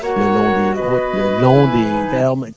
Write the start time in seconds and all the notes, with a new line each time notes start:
0.00 A#3 F#4 C#5 F#5
0.74 B3 B4 D#5
1.48 E3 E4 G#5
1.89 D#4